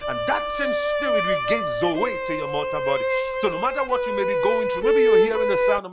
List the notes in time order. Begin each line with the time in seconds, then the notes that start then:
0.00 D5
1.94 C5
3.88 B4
4.81 A4
5.33 B4